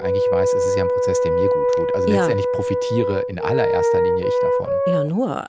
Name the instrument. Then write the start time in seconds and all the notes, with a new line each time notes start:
horn
0.00 B4
3.38 A#4
4.21 B4
4.64 C#5